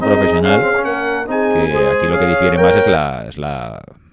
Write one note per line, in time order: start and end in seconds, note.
0.00 0.43 C4
0.00 0.43 D#4
0.00 0.85 G#4
0.00 0.43 D#5
0.44 0.84 C#4
0.44 0.61 C#4
0.44 0.84 F5
0.61 0.72 C4
0.76 1.27 C#4
0.84 1.27 A#3
0.84 1.30 A#4
0.84 1.27 F#5
1.27 1.70 C4
1.27 1.69 D#4
1.27 1.69 G#4
1.27 2.12 G#5
1.69 2.13 G#3
1.69 2.57 G#4
1.69 2.12 C5
2.12 2.55 C#4
2.12 2.97 C#5
2.12 2.55 F5
2.56 2.97 A#3
2.56 2.97 A#4
2.56 2.97 G5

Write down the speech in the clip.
profesional, que aquí lo que difiere más es la, es la